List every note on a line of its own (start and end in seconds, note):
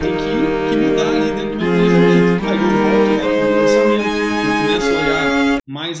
0.00 1.59 D#3
0.00 1.59 G3
0.00 1.59 A#3
0.00 1.59 D#4
1.59 2.39 F3
1.59 2.39 C4
1.59 2.39 F4
1.59 2.39 G#4
2.39 3.19 G3
2.39 3.20 A#3
2.39 4.02 D#4
2.39 3.21 A#4
3.20 4.00 G#3
3.20 4.81 G#3
3.20 3.98 C5
3.98 4.79 D#4
3.98 5.60 G#4
3.98 4.78 G#5
4.78 5.59 C#4
4.78 5.60 C#4
4.78 5.58 F5